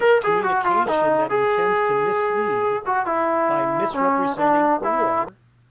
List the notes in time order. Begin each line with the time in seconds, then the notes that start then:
0.00 A#4
0.23 G#4
0.43 F#4
0.64 F4
0.88 D#4
1.29 G#4
2.86 F#4
3.06 E4
3.93 C#4
4.37 D4
4.83 E4